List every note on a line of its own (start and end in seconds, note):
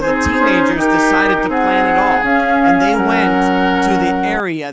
0.00 0.39 C4
0.00 2.22 D#4
0.00 0.75 G#4
0.00 0.73 C5
0.39 0.74 C#4
0.74 1.47 D#4
0.74 1.49 G4
0.74 1.50 A#4
1.48 2.21 C4
1.48 2.92 G#4
1.48 2.23 F#5
2.22 4.40 C#4
2.22 2.96 C#4
2.22 2.96 F5
2.92 4.40 F#3
2.92 4.38 A#4
2.92 4.40 F#5